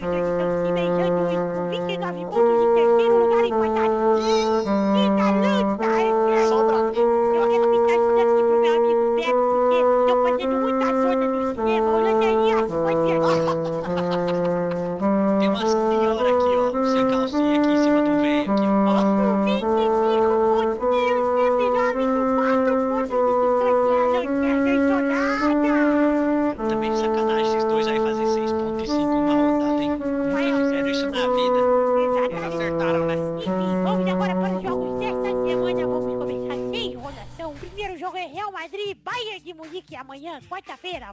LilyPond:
\new Staff \with { instrumentName = "bassoon" } { \time 4/4 \tempo 4 = 52 f2 ais4 a4 | g4 a4 ais2 | b4 c'4 a4 e4 | f4 g8 a8 b8 c'8 d'4 |
g4 a4 b4 c'4 | b4 cis'4 d'4 a4~ | a4 d'4 cis'4 b4 | e4 fis4 b,2 | }